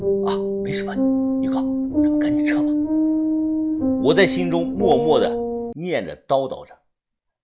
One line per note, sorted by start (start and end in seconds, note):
0.00 0.95 G3
0.95 1.90 C4
1.93 2.84 D4
2.84 3.79 D#4
3.80 4.75 C4
4.79 5.73 A#3